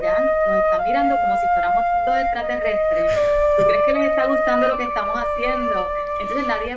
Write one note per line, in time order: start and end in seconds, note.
0.00 0.78 D#5
0.78 2.36 F5
2.37 3.15 D#5
3.15 3.93 D5
3.93 4.71 D#5
4.71 6.69 D5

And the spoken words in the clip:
Jan, nos están mirando como si fuéramos dos extraterrestres. ¿Tú crees que les está gustando lo que estamos haciendo? Entonces nadie